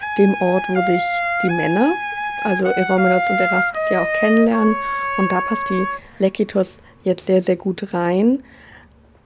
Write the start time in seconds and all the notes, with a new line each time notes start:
0.00 G#5
0.75 F5
1.49 G#5
2.64 F#5
2.98 F5
3.73 D#5
4.51 C#5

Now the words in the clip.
dem Ort, wo sich die Männer, also Eromenos und Erastus, ja auch kennenlernen. Und da passt die Lekitos jetzt sehr, sehr gut rein.